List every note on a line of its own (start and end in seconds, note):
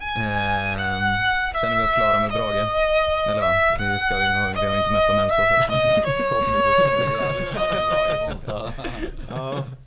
0.00 0.75 G#5
0.78 1.53 F#5
1.53 2.28 E5
2.30 3.41 D#5
3.41 3.78 E5
3.78 4.53 F#5
4.55 5.30 D#5
5.30 5.68 E5
5.69 6.04 D#5
6.04 7.54 C#5
7.56 8.31 D#5